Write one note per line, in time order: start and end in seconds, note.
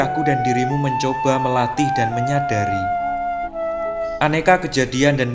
0.00 0.69 F#5
0.69 1.75 A5
1.75 2.10 G5
2.10 3.51 F5
3.51 4.22 E5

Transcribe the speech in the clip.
aku dan dirimu mencoba melatih dan menyadari aneka kejadian dan